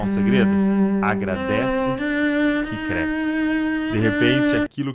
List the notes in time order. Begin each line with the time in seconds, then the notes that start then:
0.02 G3
1.34 C4
1.98 D4
2.64 D#4
4.00 D4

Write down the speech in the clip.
um segredo: agradece que cresce. De repente, aquilo